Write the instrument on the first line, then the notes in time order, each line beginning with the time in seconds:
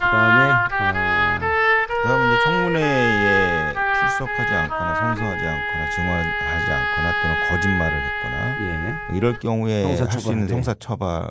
oboe
0.00 F4
0.70 G4
0.93 G#4
1.40 A4
1.89 A#4
2.80 G#4
3.74 G4
4.25 G#4
4.69 D#4
5.16 G#4